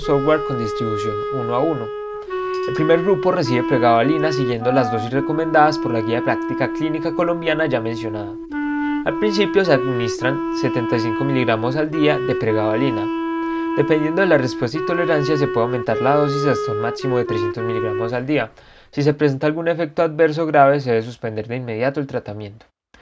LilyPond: \new Staff \with { instrumentName = "clarinet" } { \time 4/4 \tempo 4 = 106 gis'1 | fis'2 e'4 fis'4 | b4 e'2.~ | e'2. d'4 |
e'4 fis'4 e'2~ | e'4 fis'4 e'2~ | e'2 fis'2 | gis'2 fis'8 f'8 fis'4 | }